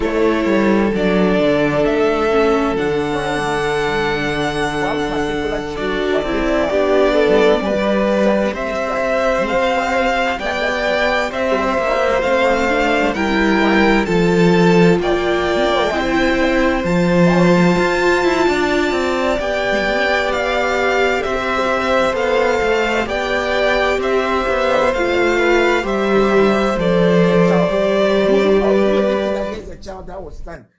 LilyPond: <<
  \new Staff \with { instrumentName = "violin" } { \time 4/4 \tempo 4 = 65 cis''4 d''4 e''4 fis''4~ | fis''2~ fis''16 d''4.~ d''16~ | d''4~ d''16 e''4 f''4 g''8.~ | g''16 e''4 f''4 g''4 a''8.~ |
a''16 g''2 a''4.~ a''16~ | a''4 g''4 f''4 e''4 | f''4 g''4 e''4 f''4 | e''4 d''2. | }
  \new Staff \with { instrumentName = "violin" } { \time 4/4 a'1~ | a'2.~ a'16 g'8 a'16~ | a'16 b'4 c''2 d''8.~ | d''16 c''2 ais'4 a'8.~ |
a'16 d''4 c''2~ c''8. | d''2. c''4~ | c''4 d''4 c''4. b'8 | c''2. b'4 | }
  \new Staff \with { instrumentName = "viola" } { \time 4/4 e'4 d'4. cis'8 d'4~ | d'2~ d'16 fis'8 e'8 d'8.~ | d'16 g'2.~ g'8.~ | g'4~ g'16 c'8 d'8 e'4 f'8.~ |
f'4~ f'16 e'4 f'4.~ f'16~ | f'4 g'2. | a'4 g'2 f'4 | g'4 a'4 g'2 | }
  \new Staff \with { instrumentName = "cello" } { \time 4/4 a8 g8 fis8 d8 a4 d4~ | d2~ d16 d'8 c'8 b8.~ | b16 g4 c'2 b8.~ | b16 c'8 ais8 a4 g4 f8.~ |
f16 ais4 c'4 f4 f'8 e'16 | d'8 c'8 b2 c'4 | b8 a8 b4 c'8 b8 a4 | g4 f4 g2 | }
>>